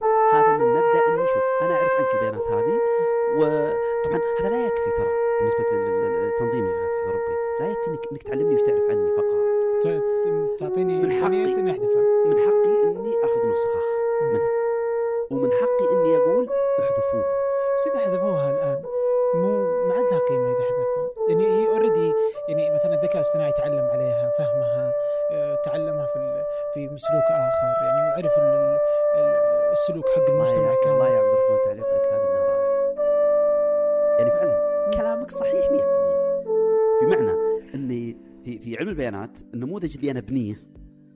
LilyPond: \new Staff \with { instrumentName = "horn" } { \time 4/4 \tempo 4 = 51 a'8 ais'8 c''4 ais'2~ | ais'2. gis'4~ | gis'4 fis'4 gis'4 ais'4~ | ais'4 b'4 cis''2 |
b'2 a'4 d''4~ | d''2. e''4 | d''4. c''4. cis''4 | d''2 cis''4 a'4 | }